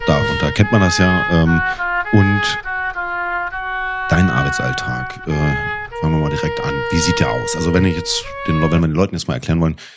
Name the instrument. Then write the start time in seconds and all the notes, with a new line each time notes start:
oboe
0.00 A#4
0.61 G#4
1.45 F#4
1.77 F4
2.04 G#4
2.64 F#4
2.94 F4
3.50 F#4
5.29 G#4
5.91 A#4
8.24 C#5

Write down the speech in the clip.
Darunter kennt man das ja. Ähm, und dein Arbeitsalltag, äh, fangen wir mal direkt an. Wie sieht der aus? Also wenn ich jetzt den, wenn wir den Leuten jetzt mal erklären wollen,